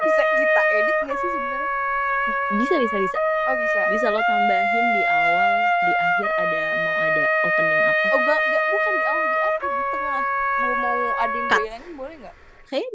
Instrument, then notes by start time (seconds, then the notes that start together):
trumpet
0.00 D#5
1.09 C#5
3.14 D#5
4.17 F5
6.23 D#5
9.61 C#5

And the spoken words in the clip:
bisa kita edit gak sih sebenarnya? Bisa, bisa, bisa. Oh bisa. Bisa lo tambahin di awal, di akhir ada mau ada opening apa? Oh enggak enggak bukan di awal di akhir di tengah. Gue mau ada yang gue hilangin boleh nggak? Kayaknya